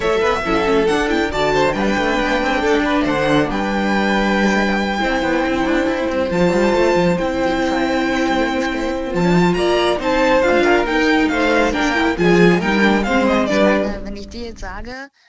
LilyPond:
<<
  \new Staff \with { instrumentName = "violin" } { \time 4/4 \tempo 4 = 138 e''2 fis''8 g''8 a''4 | g''2. fis''4 | g''1~ | g''2~ g''8 a''4.~ |
a''8 g''2.~ g''8~ | g''4 a''4 ais''4 a''4 | f''4 g''4 f''4 g''4 | gis''4 g''4 f''8 dis''8 d''4 | }
  \new Staff \with { instrumentName = "violin" } { \time 4/4 cis''8 b'8 a'2 d''8 c''8 | b'2 a'8 b'8 c''4 | b'2.~ b'8 c''8~ | c''1~ |
c''1~ | c''2 d''4 c''4~ | c''8 ais'4. c''4 ais'4 | gis'4 ais'4 c''4 b'4 | }
  \new Staff \with { instrumentName = "viola" } { \time 4/4 a'4 e'8 cis'8 d'8 e'8 fis'4 | d'1~ | d'2.~ d'8 e'8~ | e'2~ e'8 f'4.~ |
f'8 e'2.~ e'8~ | e'4 f'2 dis'4 | f'4 dis'2 d'8 e'8 | f'4 dis'8 d'8 c'4 d'4 | }
  \new Staff \with { instrumentName = "cello" } { \time 4/4 a8 b8 cis'8 a8 d'4 d4 | g8 a8 b8 c'8 d'4 d4 | g2.~ g8 c'8 | b8 c'8 d'8 e'8 c'8 f8 g8 a8 |
f8 c'2.~ c'8~ | c'4 f4 ais4 c'4 | d'4 dis'4 a4 ais4 | f4 g4 gis4 g4 | }
>>